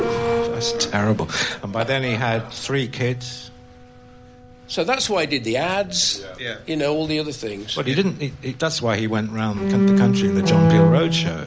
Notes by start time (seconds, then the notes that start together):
0.00 A#3
0.87 B3
9.57 G3
10.44 E3